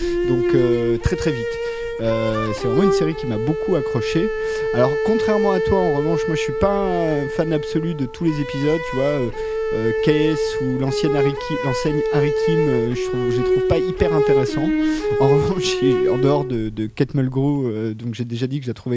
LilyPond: \new Staff \with { instrumentName = "viola" } { \time 4/4 \tempo 4 = 116 f'2 ais'2 | c''8 d''16 c''16 g'4 a'2~ | a'1~ | a'1 |
b'2 a'2~ | a'4 gis'4 b'4 a'4~ | a'4 fis'2 gis'4 | dis'4 gis'4 fis'2 | }